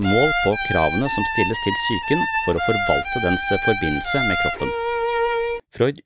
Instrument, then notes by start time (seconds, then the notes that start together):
violin
0.03 F5
0.51 G5
1.04 A5
1.52 A#5
2.02 A5
2.57 F5
3.04 G5
4.04 F5
4.58 A#4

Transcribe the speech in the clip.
mål på kravene som stilles til psyken for å forvalte dens eh, forbindelse med kroppen. Freud